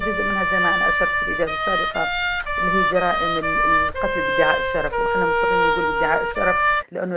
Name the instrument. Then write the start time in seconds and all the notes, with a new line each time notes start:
oboe
0.00 D5
1.45 D#5
1.94 F5
2.45 D5
2.94 D#5
3.41 D5
3.94 C5
4.91 A#4
6.34 D5